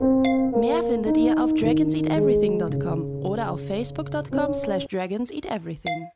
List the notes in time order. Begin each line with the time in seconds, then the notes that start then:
0.00 C4
0.52 A#3
1.06 D#4
1.61 D#3
2.15 G#3
2.68 C#3
4.32 C#4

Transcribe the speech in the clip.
Mehr findet ihr auf dragonseateverything.com oder auf facebook.com slash dragonseateverything.